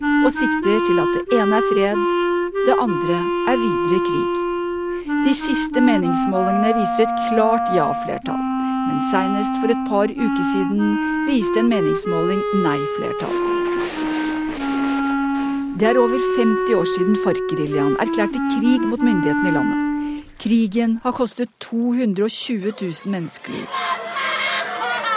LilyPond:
\new Staff \with { instrumentName = "clarinet" } { \time 4/4 \tempo 4 = 95 d'8 dis'8 f'4 g'4 f'4 | g'8 f'2.~ f'8 | d'8 dis'8 d'8 c'8 ais2~ | ais4 c'2. |
cis'4 dis'4 f'8 g'8 gis'4~ | gis'4 f'4 dis'4 cis'4~ | cis'4 fis'2. | g'8 e'8 cis'8 d'16 e'16 d'2 | }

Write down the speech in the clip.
og sikter til at det ene er fred, det andre er videre krig. De siste meningsmålingene viser et klart ja-flertall, men seinest for et par uker siden viste en meningsmåling nei-flertall. Det er over 50 år siden FARC-geriljaen erklærte krig mot myndighetene i landet. Krigen har kostet 220 000 menneskeliv.